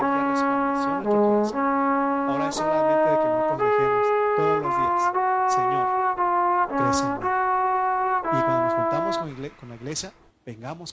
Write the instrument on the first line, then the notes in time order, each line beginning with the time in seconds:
trombone
0.00 C#4
1.03 G#3
1.52 C#4
2.57 D#4
3.58 G#4
4.63 F4
5.13 F#4
6.17 F4
6.69 C#4
7.21 F#4
8.24 E4